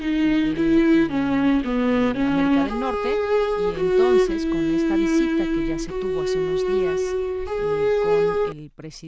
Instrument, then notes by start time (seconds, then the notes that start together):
viola
0.00 D#4
0.56 E4
1.09 C#4
1.64 B3
2.14 C#4
2.69 G#4
3.76 F#4
4.27 E4
5.89 F#4
7.46 G#4